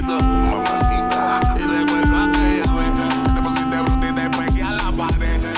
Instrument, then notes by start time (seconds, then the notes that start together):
clarinet
0.00 C4
0.55 B3
1.58 D4
2.62 C4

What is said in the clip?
Mamacita. Y recuerdo aquella vez pusiste bruta y te pegué a la pared.